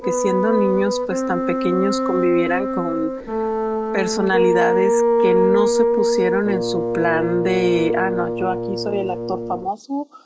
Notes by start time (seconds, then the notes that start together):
0.00 B3
1.07 C4
3.26 A3
4.30 A#3
6.42 A#2